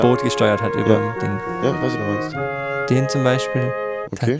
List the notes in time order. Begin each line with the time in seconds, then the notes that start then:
0.00 C#4 F4 G#4 C#5
0.57 A#3 A#4
1.14 F#3 F#4
1.46 F3
1.71 D#3 D#5
2.00 C5
2.32 C#3 G#4 C#5 F5
2.92 G#3 C5 D#5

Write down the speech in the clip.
Boot gesteuert hat über Ja. dem Ding. Ja, ich weiß, wie du meinst. Den zum Beispiel. Ta Okay.